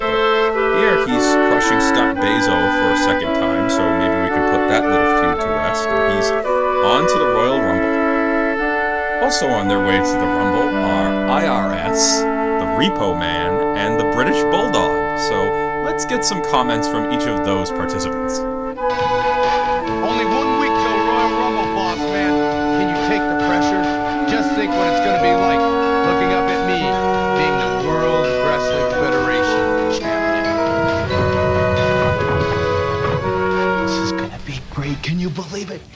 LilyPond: <<
  \new Staff \with { instrumentName = "flute" } { \time 4/4 \tempo 4 = 56 e''4 fis''4 g''4 e''4 | fis''4 e''4 d''4 e''4 | fis''2 e''2 | fis''1~ |
fis''4. gis''4 a''4.~ | a''8 fis''2~ fis''8 f''4 | fis''2 dis''4 b'4 | e''4 dis''4 cis''2 | }
  \new Staff \with { instrumentName = "oboe" } { \time 4/4 c''8 b'8 a'4 b'4. a'8~ | a'8 d''8 cis''4 b'4 a'4~ | a'4 b'2 a'4~ | a'1~ |
a'4. b'4 cis''4.~ | cis''8 a'2~ a'8 b'8 cis''8~ | cis''4 ais'4 b'4 fis'4 | gis'8 ais'8 b'2 ais'4 | }
  \new Staff \with { instrumentName = "clarinet" } { \time 4/4 a'8 g'8 fis'8 e'8 d'4 e'4 | fis'8 a'4 g'8 fis'4 e'4 | d'2. cis'4 | d'1~ |
d'2~ d'8 e'4.~ | e'8 d'2. cis'8~ | cis'4 fis'2 dis'4 | e'4 fis'4 gis'4 fis'8 e'8 | }
  \new Staff \with { instrumentName = "bassoon" } { \time 4/4 a4 d'8 cis'8 b4 cis'4 | d'4 a4 b4 cis'4 | d'4 b4 g4 a4 | d2.~ d8 d'8~ |
d'8 c'4 b4 a4.~ | a8 d4 d'4 cis'8 b8 ais8~ | ais4 fis4 b4. a8 | gis4 fis4 e4 fis4 | }
>>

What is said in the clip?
But here he's crushing Scott Bezo for a second time, so maybe we can put that little feud to rest, and he's on to the Royal Rumble. Also on their way to the Rumble are IRS, the Repo Man, and the British Bulldog. So let's get some comments from each of those participants. Only one week till Royal Rumble, boss man. Can you take the pressure? Just think what it's going to be like looking up at me, being the World Wrestling Federation champion. Great. Can you believe it?